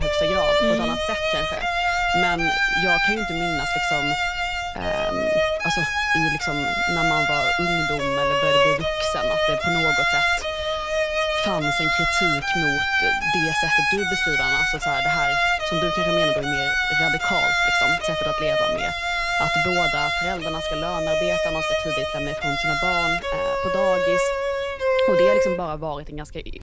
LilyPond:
\new Staff \with { instrumentName = "violin" } { \time 4/4 \tempo 4 = 75 d''4 dis''4 f''4 g''4 | f''2 dis''4 gis''4 | f''2 cis''4 dis''4 | f''4 dis''4. f''4 g''8~ |
g''8 gis''4 fis''4 f''4 dis''8~ | dis''8 fis''4 f''4 dis''4 f''8~ | f''4. dis''2~ dis''8 | f''4 cis''2 c''4 | }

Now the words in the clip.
högsta grad, mm. på ett mm. annat sätt kanske. Men jag kan ju inte minnas liksom, um, alltså, i liksom, när man var ungdom eller började bli vuxen, att det på något sätt fanns en kritik mot det sättet du beskriver, alltså så här, det här som du kanske menar då är mer radikalt, liksom, sättet att leva med att båda föräldrarna ska lönarbeta, man ska tidigt lämna ifrån sina barn eh, på dagis. Och det har liksom bara varit en ganska